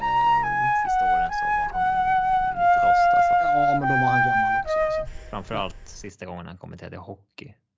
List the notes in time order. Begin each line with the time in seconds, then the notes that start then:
0.00 A#5
0.43 G#5
0.85 F#5
1.28 G#5
1.71 F#5
2.54 F5
3.80 G5
4.64 D#5